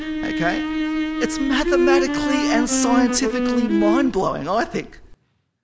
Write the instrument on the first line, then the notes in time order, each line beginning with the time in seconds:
viola
0.00 D#4
1.64 F4
2.05 D4
2.67 C4
3.07 B3
3.22 A3
3.30 B3
3.69 E4